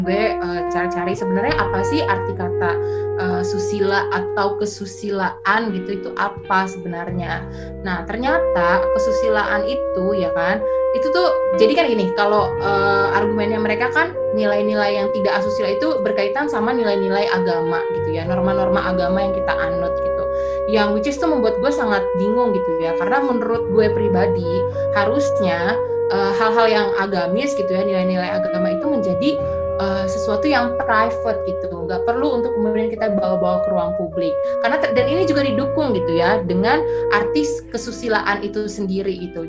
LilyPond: \new Staff \with { instrumentName = "horn" } { \time 4/4 \tempo 4 = 51 f'4 ais'4 gis'2 | ais'2. c''4 | cis''4 c''4 ais'2 | c''2 ais'4. c''8 |
cis''2 b'2 | ais'8. b'16 cis''8. b'16 ais'4 cis''4 | dis''8 cis''2~ cis''8 ais'4 | dis''4 cis''4. b'8 ais'4 | }